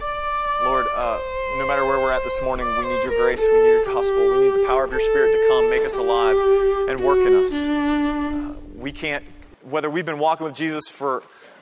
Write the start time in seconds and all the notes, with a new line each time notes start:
0.00 D5
1.01 C5
2.60 D5
2.83 C5
3.08 A#4
3.37 A4
3.85 G4
4.92 A4
5.92 G4
6.99 F#4
7.50 D4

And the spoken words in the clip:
Lord, uh, no matter where we're at this morning, we need your grace, we need your gospel, we need the power of your Spirit to come, make us alive, and work in us. Uh, we can't, whether we've been walking with Jesus for